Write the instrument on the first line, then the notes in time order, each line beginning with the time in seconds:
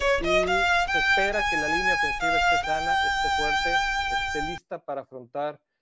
violin
0.00 C#5
0.24 D#5
0.47 F5
0.87 G5
1.32 G#5
2.20 F5
2.63 G5